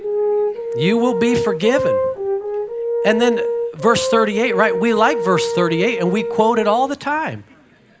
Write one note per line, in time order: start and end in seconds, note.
0.00 0.54 G#4
0.54 1.61 A#4
1.61 2.15 C5
2.15 2.40 G4
2.40 2.67 G#4
2.67 3.74 A#4
3.78 4.30 C5
4.30 6.96 A#4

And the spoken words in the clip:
You will be forgiven. And then verse 38, right? We like verse 38 and we quote it all the time